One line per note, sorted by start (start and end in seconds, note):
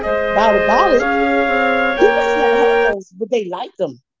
0.00 0.98 G#3
0.00 1.94 G#4
0.00 0.99 C5
0.00 0.99 D#5
0.98 1.46 C#4
0.98 2.93 C#5
0.98 1.96 F5
1.47 1.95 C4
1.96 2.93 A#3
1.96 2.93 A#4
1.96 2.93 G5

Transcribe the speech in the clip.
Ballad Ballad, people has never heard those, but they liked them.